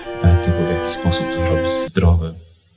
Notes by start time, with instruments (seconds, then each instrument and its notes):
0.00 cello A#3, viola F4, violin D5 G5
0.47 cello B3
0.95 cello C4, viola E4, violin C5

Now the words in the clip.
E, tego, w jaki sposób to robić zdrowy,